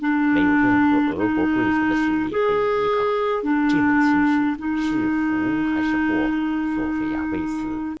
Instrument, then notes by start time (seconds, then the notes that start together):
clarinet
0.00 D4
1.16 D#4
2.31 G#4
3.43 D4
4.58 D#4